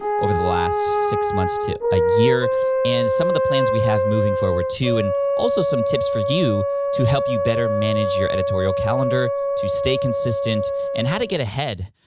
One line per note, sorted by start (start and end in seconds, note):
0.00 1.79 G#4
1.81 2.40 A#4
2.40 4.80 C5
4.82 11.38 C#5